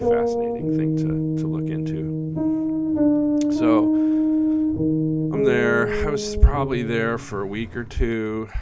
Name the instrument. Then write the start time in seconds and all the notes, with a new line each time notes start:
tuba
0.00 A#3
0.59 D#3
2.36 D#4
2.95 D4
3.55 D#4
4.75 D#3
5.32 G#3
6.52 C#3